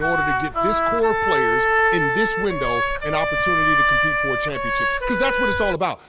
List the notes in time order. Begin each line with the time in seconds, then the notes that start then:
0.00 F#4
0.54 E4
1.01 A4
2.48 C#5
3.01 D5
4.53 C#5
5.00 B4